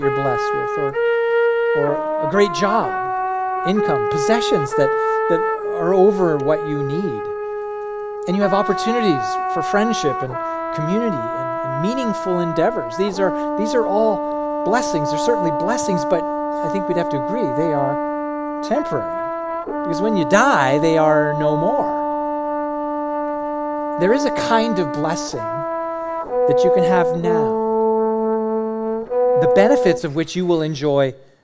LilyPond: \new Staff \with { instrumentName = "trombone" } { \time 4/4 \tempo 4 = 64 gis'4 ais'4 dis'8 f'8 fis'4 | gis'4 a'4 gis'2~ | gis'4 fis'2 e'4~ | e'2 d'2~ |
d'1 | e'4 d'2.~ | d'2. e'4 | b4 a2 b4 | }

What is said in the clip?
you're blessed with, or, or a great job, income, possessions that, that are over what you need. And you have opportunities for friendship and community and, and meaningful endeavors. These are, these are all blessings. They're certainly blessings, but I think we'd have to agree they are temporary. Because when you die, they are no more there is a kind of blessing that you can have now, the benefits of which you will enjoy